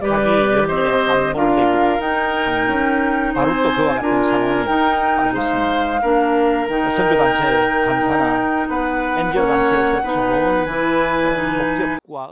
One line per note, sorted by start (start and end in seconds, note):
0.00 0.67 G3
0.00 1.34 G4
0.00 0.67 B4
0.00 0.67 D5
0.67 1.34 C4
0.67 1.34 C5
0.67 1.34 D#5
1.34 1.99 D4
1.34 1.99 F4
1.34 3.33 A#4
1.34 2.00 F5
1.99 2.65 D#4
1.99 3.99 D#4
1.99 3.34 G5
2.67 3.34 C#4
3.33 4.00 C4
3.33 4.00 C5
3.33 4.66 G#5
4.00 4.66 D4
4.00 4.66 F4
4.00 5.33 A#4
4.66 5.99 D#4
4.66 5.34 D#4
4.66 5.32 G5
5.33 6.02 G#3
5.33 6.00 C5
5.33 6.69 F5
6.01 6.68 A#3
6.01 6.68 D4
6.01 8.68 A#4
6.68 8.00 D#3
6.68 9.34 D#4
6.68 8.68 G5
8.00 8.67 D#4
8.68 9.33 B3
8.68 9.35 B4
8.68 10.64 F#5
9.33 10.00 A#3
9.33 10.01 C#4
9.33 10.01 C#5
10.02 10.66 B3
10.02 10.68 D#4
10.02 11.99 B4
10.64 11.99 E3
10.64 11.33 E4
10.64 11.97 G#5
11.33 11.99 D#4